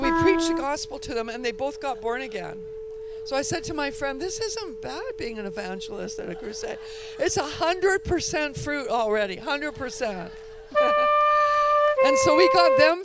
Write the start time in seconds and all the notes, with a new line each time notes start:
0.01 E4
0.62 A4
10.74 D5
11.95 C5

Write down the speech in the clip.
we preached the gospel to them and they both got born again. So I said to my friend, This isn't bad being an evangelist at a crusade. It's 100% fruit already, 100%. and so we got them